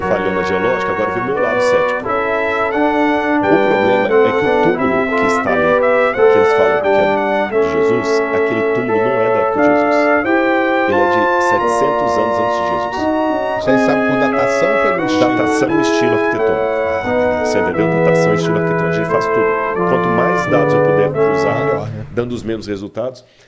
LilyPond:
<<
  \new Staff \with { instrumentName = "trumpet" } { \time 4/4 \tempo 4 = 88 cis''2 d''4 e''4 | fis''4 g''4 fis''4 e''4 | d''8 e''8 fis''4 g''8 fis''8 e''4~ | e''2 f''4 g''4 |
a''4 ais''2. | gis''4 e''4 fis''4 gis''4 | fis''2 e''4 b'4 | c''4 d''2 e''4 | }
  \new Staff \with { instrumentName = "horn" } { \time 4/4 ais'2 b'4 a'4~ | a'4 b'4 a'4 g'8 a'8 | b'4 c''8 d''4. a'4~ | a'4 cis''4 d''4 c''4~ |
c''4 d''2 dis''4~ | dis''4 cis''4 b'8 a'8 gis'4 | cis''4 b'8 a'8 gis'2 | a'2 gis'4 a'4 | }
  \new Staff \with { instrumentName = "trombone" } { \time 4/4 fis'2. e'4 | d'2 c'8 d'8 e'8 f'8 | g'4 a'4 d'4 cis'4~ | cis'4 a'2 g'4 |
f'2. fis'4 | gis'2 fis'4 e'4~ | e'4 dis'4 b4 e'4~ | e'4 f'4 b4 cis'4 | }
  \new Staff \with { instrumentName = "tuba" } { \time 4/4 fis2 b4 cis'4 | d'4 g4 a8 b8 c'4 | b4 a4 g4 a4~ | a2 d'4 e'4 |
f'4 ais2 dis'8 cis'8 | c'4 cis'4 dis'4 e'4 | a4 b4 e2 | a4 f4 d4 a4 | }
>>